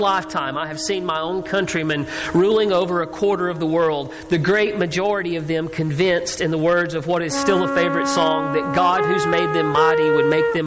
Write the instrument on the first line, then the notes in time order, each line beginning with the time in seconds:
trombone
0.00 D#4
7.30 C#4
8.96 G#4
9.74 A#4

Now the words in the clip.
lifetime, I have seen my own countrymen ruling over a quarter of the world, the great majority of them convinced, in the words of what is still a favorite song, that God who's made them mighty would make them